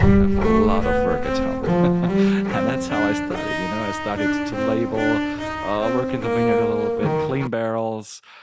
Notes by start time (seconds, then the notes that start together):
0.00 G3
0.43 A3
0.82 B3
1.23 C4
1.67 F3
2.07 G3
2.51 C4
2.89 D4
3.34 D#4
4.16 D4
4.53 C4
4.97 D4
5.38 D#4
5.80 C4
6.22 A#3
7.03 D#3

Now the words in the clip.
We have a lot of work at home. and that's how I started. You know, I started to label, uh, work in the vineyard a little bit, clean barrels.